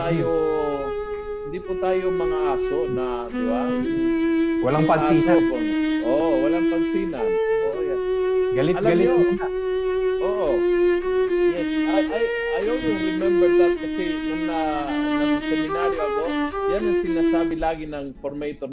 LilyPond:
\new Staff \with { instrumentName = "viola" } { \time 4/4 \tempo 4 = 109 gis'2. fis'4~ | fis'2 b4 e'4~ | e'8 dis'8 e'4 dis'4 e'4~ | e'4 a'4 fis'2 |
f'4 fis'2 f'4 | fis'8 f'8 dis'4 ais'4 dis'4 | f'4 dis'2 d'4 | dis'8 g'8 gis'8 d'8 g'8 f'8 e'4 | }